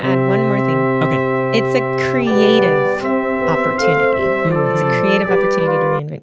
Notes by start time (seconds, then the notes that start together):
0.00 C3 C4 G4 E5
2.25 G3 B3 D5
2.99 C4 E5
3.40 B3
3.78 A3 C5 F5
4.13 G3 E5
4.48 F3 D5
4.54 A4
5.25 G3 G4 B4
5.65 F4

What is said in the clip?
add one more thing. Okay. It's a creative opportunity. Mm-hmm. It's a mm-hmm. creative opportunity to reinvent